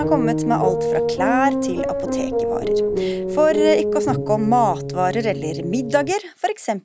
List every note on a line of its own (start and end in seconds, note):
0.00 0.57 D#3
0.61 1.17 A#3
1.17 1.75 C4
1.76 2.05 C#4
2.06 2.31 C4
2.31 2.60 A#3
2.62 2.91 G#3
2.94 3.49 F#3
3.49 4.07 G#3
4.08 6.12 C#3